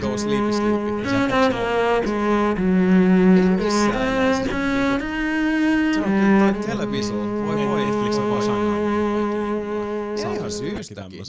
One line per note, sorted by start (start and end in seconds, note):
0.02 1.04 G#3
1.04 1.30 C#4
1.30 1.51 C4
1.51 2.02 A#3
2.05 2.56 G#3
2.57 3.58 F#3
3.58 3.93 G#3
3.93 4.44 C4
4.51 5.00 C#4
5.00 6.02 D#4
6.03 6.53 G3
6.53 10.76 G#3